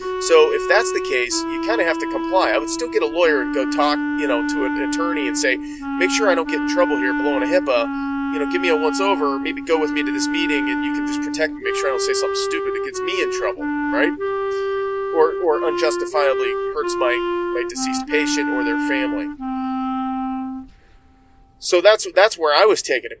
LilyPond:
\new Staff \with { instrumentName = "clarinet" } { \time 4/4 \tempo 4 = 93 fis'2 e'2~ | e'4 d'2.~ | d'4 cis'4 d'2 | cis'2. d'4~ |
d'2 g'2 | fis'4 d'4 g'2 | f'4 g'4 f'4. c'8 | d'2 c'2 | }